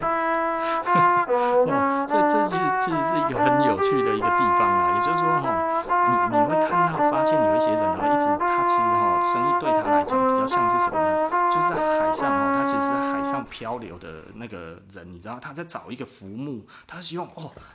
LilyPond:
\new Staff \with { instrumentName = "trombone" } { \time 4/4 \tempo 4 = 143 e'2 f'4 b4 | cis'4 d'4 fis'4 e'4 | d'4 g'4 f'2~ | f'4 e'4 f'4 d'8 dis'8 |
f'8 d'8 dis'2 d'4 | f'2. dis'8 d'8 | c'4 f'4 dis'4 f'4 | dis'4 cis'2. | }